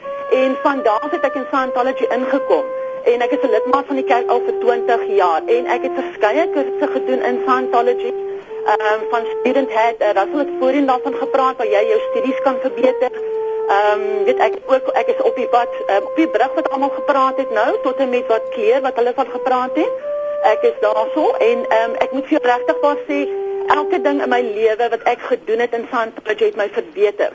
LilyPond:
\new Staff \with { instrumentName = "horn" } { \time 4/4 \tempo 4 = 78 cis''4 d''4 c''2 | b'4 g'2 f'4 | g'2. a'4~ | a'4 f'4 ais'4 c''4~ |
c''8 ais'8 a'4 g'4 c''4~ | c''1~ | c''4 b'8 c''8 d''4 c''4~ | c''4 b'4 g'2 | }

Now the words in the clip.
En van daar af het ek in Scientology ingekom en ek is 'n lidmaat van die kerk al vir 20 jaar en ek het verskeie kursusse gedoen in Scientology. Ehm um, van student het uh, daar sal ek voorheen daarvan gepraat waar jy jou studies kan verbeter. Ehm um, weet ek ook ek is op die pad um, op die brug wat almal gepraat het nou tot en met wat kleer wat hulle van gepraat het. Ek is daarso en ehm um, ek moet vir jou regtig waar sê elke ding in my lewe wat ek gedoen het in Scientology het my verbeter.